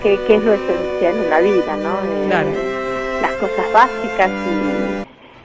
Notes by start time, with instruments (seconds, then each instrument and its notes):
0.00 cello B3, viola F#4, violin B4 D5
0.43 cello C4
0.85 cello B3
1.68 cello G3, viola G4
2.52 cello C4, violin C5 E5
3.37 cello A3, viola A4, violin F5
4.21 cello G3, viola D4, violin B4